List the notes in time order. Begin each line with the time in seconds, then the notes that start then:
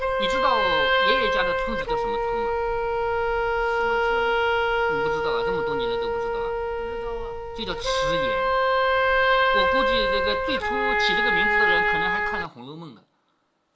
0.00 C5
1.86 A#4
7.84 C5
10.60 G#4